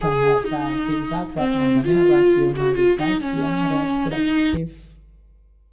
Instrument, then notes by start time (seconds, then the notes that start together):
viola
0.01 G#4
0.44 D#4
1.37 C4
1.84 F4
2.55 F#4
2.75 F4
2.99 D#4
3.20 C#4
4.10 D#4